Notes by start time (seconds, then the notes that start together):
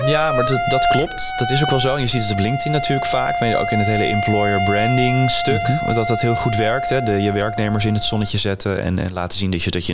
0.00 D#5
0.51 F5
1.05 F#5
2.10 F5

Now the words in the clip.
Ja, maar dat, dat klopt. Dat is ook wel zo. En je ziet het op LinkedIn natuurlijk vaak, maar ook in het hele employer branding stuk, mhm. dat dat heel goed werkt. Hè? De, je werknemers in het zonnetje zetten en, en laten zien dat je, dat je